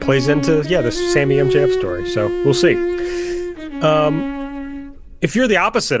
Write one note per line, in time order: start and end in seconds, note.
0.00 0.62 C#4
0.64 0.94 D#4
0.94 1.23 F4
1.23 1.85 F#4
1.86 3.56 F4
3.56 3.69 D#4
3.69 4.93 C#4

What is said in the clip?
plays into yeah this Sammy MJF story. So we'll see. Um, if you're the opposite